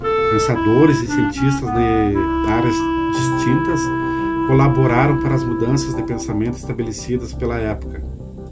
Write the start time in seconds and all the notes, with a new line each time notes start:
0.02 A4
0.52 E4
1.06 D4
1.33 C#4
1.62 B3
2.11 E4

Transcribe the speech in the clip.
Pensadores e cientistas de áreas distintas colaboraram para as mudanças de pensamento estabelecidas pela época.